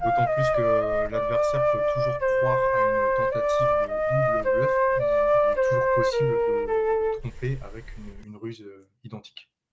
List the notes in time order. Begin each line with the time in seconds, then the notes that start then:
0.00 F5
0.27 D#5
0.54 D5
0.80 D#5
1.11 D5
2.20 C5
3.31 D5
3.87 D#5
4.44 C5
4.99 D5
5.55 C5
6.11 A#4
6.66 A4